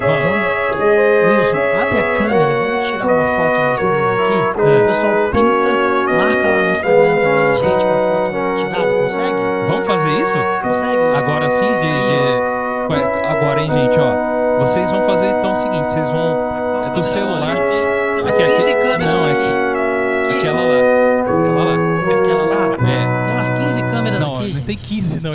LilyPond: <<
  \new Staff \with { instrumentName = "trumpet" } { \time 4/4 \tempo 4 = 79 e''4 dis''4 e''4 fis''4 | dis''4 cis''4 b'4 cis''4 | dis''4 f''4 fis''2~ | fis''4 cis''4 dis''2~ |
dis''4 e''4 fis''2~ | fis''2. e''4 | dis''8 e''8 fis''4 e''4 dis''4 | cis''2 b'2 | }
  \new Staff \with { instrumentName = "horn" } { \time 4/4 cis''4~ cis''16 c''8. cis''2 | b'4 ais'4 gis'4 fis'4~ | fis'4 b'2 ais'8 gis'8 | ais'2 b'2~ |
b'4. ais'8 b'2~ | b'2. gis'4~ | gis'4 fis'2. | gis'4 fis'8 e'8 dis'2 | }
  \new Staff \with { instrumentName = "trombone" } { \time 4/4 gis'2. fis'4~ | fis'4. e'8 dis'4 cis'4~ | cis'4 b8 cis'8 dis'4 cis'8 b8 | cis'4 fis'2.~ |
fis'4 e'4 dis'2~ | dis'2. cis'4 | b4 cis'2 b4~ | b4 ais4 fis2 | }
  \new Staff \with { instrumentName = "tuba" } { \time 4/4 cis'4 gis4 cis'8 b8 ais4 | b4 fis4 gis4 ais4 | b8 ais8 gis4 fis2~ | fis2 b2~ |
b4 cis'4 b2~ | b2. cis'4 | gis4 ais2 b4 | e4 fis4 b,2 | }
>>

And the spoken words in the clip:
Vamos. é, Wilson, abre a câmera, vamos tirar uma foto nós três aqui. É. O pessoal printa, marca lá no Instagram também a gente com a foto tirada. Consegue? Vamos fazer isso? Consegue? Wilson? Agora sim? De, Aí, de- é- Agora, hein, gente, ó. Vocês vão fazer então o seguinte, vocês vão... Pra qual é do celular. aqui? Tem umas Aqui, aqui- 15 câmeras não, é aqui. Aqui, Aquela lá. Aquela lá. aquela lá. É. Tem umas 15 câmeras Não, aqui, não gente. tem 15 não.